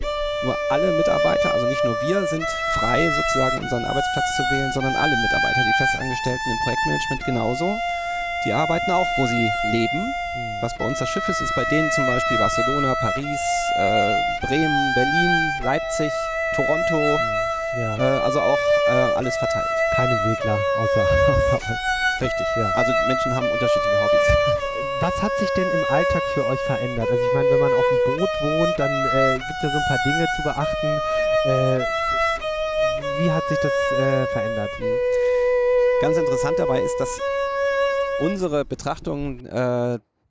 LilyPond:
\new Staff \with { instrumentName = "violin" } { \time 4/4 \tempo 4 = 50 d''2 e''4 fis''4 | g''4 a''4 f''2~ | f''4 e''2 f''4 | g''4 e''2 d''4 |
e''4 cis''4 fis''8 e''4 d''8~ | d''8 cis''2 b'4 dis''8 | e''8 fis''4 dis''4 e''8 dis''8 cis''8~ | cis''4 b'2 cis''4 | }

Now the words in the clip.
Nur alle Mitarbeiter, also nicht nur wir, sind frei, sozusagen unseren Arbeitsplatz zu wählen, sondern alle Mitarbeiter, die Festangestellten im Projektmanagement genauso. Die arbeiten auch, wo sie leben. Mhm. Was bei uns das Schiff ist, ist bei denen zum Beispiel Barcelona, Paris, äh, Bremen, Berlin, Leipzig, Toronto. Mhm. Äh, Ja. also auch äh, alles verteilt. Keine Segler außer, außer euch. Richtig. Ja. Also die Menschen haben unterschiedliche Hobbys. Was hat sich denn im Alltag für euch verändert? Also ich meine, wenn man auf dem Boot wohnt, dann äh, gibt es ja so ein paar Dinge zu beachten. Äh, wie hat sich das äh, verändert? Mhm. Ganz interessant dabei ist, dass unsere Betrachtung äh,